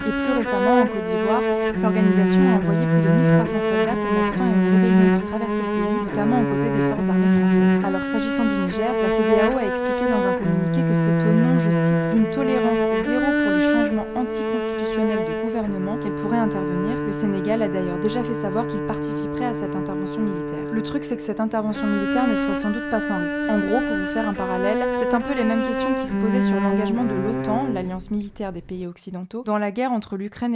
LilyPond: \new Staff \with { instrumentName = "cello" } { \time 4/4 \tempo 4 = 69 cis'8 b8 a4 fis4 e4 | a8 gis8 fis4 gis4 cis4 | fis4 cis'4 a4 b4 | e2 a4 d'4 |
a2 d2~ | d1~ | d4 cis'4 d'2 | b4 c'4 g4 c4 | }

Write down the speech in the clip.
Et plus récemment, en Côte d'Ivoire, l'organisation a envoyé plus de 1300 soldats pour mettre fin à une rébellion qui traversait le pays, notamment aux côtés des forces armées françaises. Alors s'agissant du Niger, la CDAO a expliqué dans un communiqué que c'est au nom, je cite, d'une tolérance zéro pour les changements anticonstitutionnels de gouvernement qu'elle pourrait intervenir. Le Sénégal a d'ailleurs déjà fait savoir qu'il participerait à cette intervention militaire. Le truc c'est que cette intervention militaire ne serait sans doute pas sans risque. En gros, pour vous faire un parallèle, c'est un peu les mêmes questions qui se posaient sur l'engagement de l'OTAN, l'alliance militaire des pays occidentaux, dans la guerre entre l'Ukraine